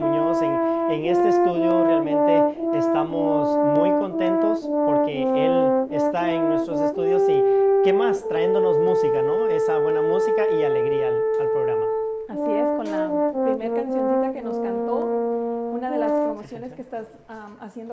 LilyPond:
\new Staff \with { instrumentName = "horn" } { \time 4/4 \tempo 4 = 117 e'2 f'4 e'4 | d'4 e'4 d'2 | e'4 d'4 c'4. d'8 | e'4 d'8 g'2~ g'8 |
a'1~ | a'1 | d'4 dis'8 d'8 c'8 ais8 c'4 | ais2. d'4 | }